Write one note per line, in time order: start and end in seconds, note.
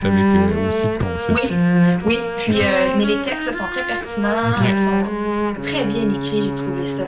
0.01 0.50 G3
0.50 1.00 A3
1.01 1.49 A#3
1.49 2.00 F3
2.00 2.50 A#3
2.52 3.03 C4
3.03 3.28 C#4
3.29 3.53 D#4
3.53 4.03 F4
4.04 4.54 A#3
4.56 5.05 G3
5.05 5.55 G#3
5.56 7.06 C#3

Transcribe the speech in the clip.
avec euh, aussi le concept. Oui, oui. Puis, euh, mais les textes là, sont très pertinents, euh, sont très bien écrits. J'ai trouvé ça